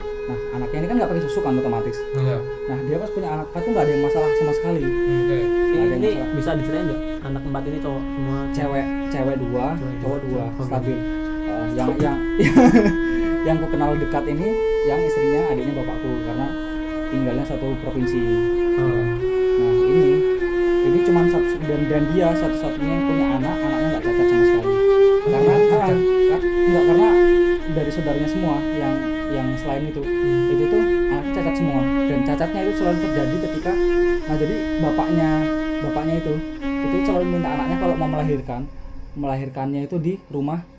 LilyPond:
\new Staff \with { instrumentName = "viola" } { \time 4/4 \tempo 4 = 50 gis'2. a'4 | f'4 dis'4 cis'2~ | cis'4 dis'4 e'2 | a'4 dis'2 f'4 |
fis'4 f'4 dis'4 cis'8 dis'8 | f'8 g'8 gis'8 fis'8 f'4 dis'4~ | dis'4 f'4 cis'4 dis'4 | f'8 dis'2 cis'8 c'4 | }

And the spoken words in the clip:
nah anaknya ini kan nggak pakai susu kan otomatis Iya. nah dia pas punya anak empat tuh nggak ada yang masalah sama sekali Hmm, Oke. Nggak ada yang Ini masalah. bisa diceritain nggak? Anak empat ini cowok semua cewek cewek dua Cewek cowok dua, dua cowok. Oke. Uh, yang yang yang ku kenal dekat ini yang istrinya adiknya bapakku karena tinggalnya satu provinsi ya Oh. kan? nah ini ini cuman satu dan dan dia satu-satunya yang punya anak anaknya nggak cacat sama sekali karena ah, kar- nggak karena dari saudaranya semua yang yang selain itu Hmm. itu tuh anaknya cacat semua dan cacatnya itu selalu terjadi ketika nah jadi bapaknya bapaknya itu itu selalu minta anaknya kalau mau melahirkan melahirkannya itu di rumah